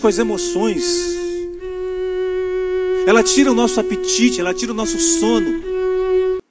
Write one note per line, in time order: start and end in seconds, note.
0.02 1.59 F4
1.59 4.79 F#4
4.82 5.62 E4
5.63 6.40 F#4